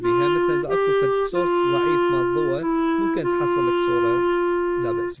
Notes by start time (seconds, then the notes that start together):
0.00 F4
0.66 G4
1.31 F4
2.59 E4
3.21 F4